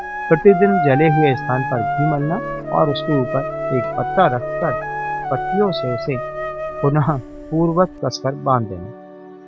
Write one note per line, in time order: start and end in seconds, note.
0.00 0.43 G#5
0.46 0.89 F5
0.89 1.32 G5
1.32 1.75 G#5
1.75 2.18 F5
2.19 2.62 C#5
2.63 3.50 D#5
3.50 3.92 E5
3.92 4.36 F#5
4.38 4.81 D#5
4.81 5.23 G#5
5.23 5.65 F#5
5.65 6.09 E5
6.09 6.96 D#5